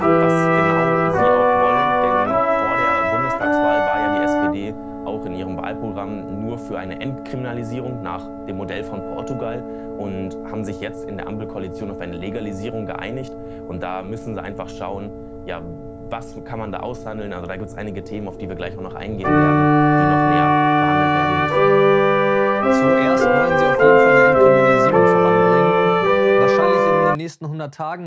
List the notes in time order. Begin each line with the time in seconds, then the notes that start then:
0.00 E3 G4 B4 E5
1.13 B3 F#4 D5
2.25 C#4 E4 A4 E5
3.39 D4 F#5
4.52 A3 C#4 E5
19.23 D3 F#4 D5
21.49 G3 G4 B4
22.62 C4 C5 E5
23.20 B3 F5
23.49 G5
23.77 A3 C4 F5
24.33 G3 E5
24.91 F3 A4 D5
26.00 G3 G4 B4
26.60 F4